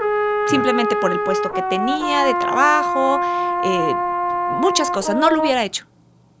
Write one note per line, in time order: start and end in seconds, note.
0.00 1.50 G#4
1.52 2.00 F#4
2.00 5.00 F4
5.03 5.52 D#4